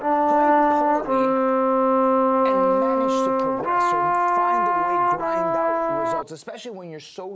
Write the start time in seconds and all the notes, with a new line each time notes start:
0.00 D4
1.04 C4
3.63 F4
5.19 E4